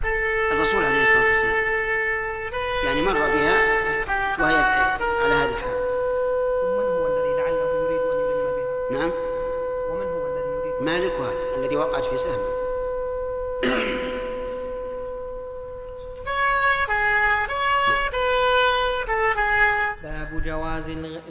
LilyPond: \new Staff \with { instrumentName = "oboe" } { \time 4/4 \tempo 4 = 96 a'1 | b'4 a'4. g'8 fis'4 | ais'4 b'2.~ | b'1~ |
b'1~ | b'1~ | b'2 cis''4 gis'4 | cis''4 b'4. a'8 gis'4 | }